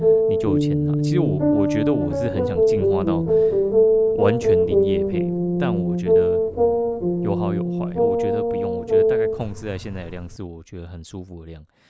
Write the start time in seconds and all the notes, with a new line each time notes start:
0.00 A3
0.44 D3
1.39 D4
2.10 C#4
2.36 B3
2.55 A3
2.80 G3
3.02 E3
3.26 A3
3.50 G3
3.71 A3
4.18 A#3
4.43 A3
4.70 G3
5.12 F3
6.05 A3
6.56 A#3
7.00 F3
7.95 A#3
8.88 A3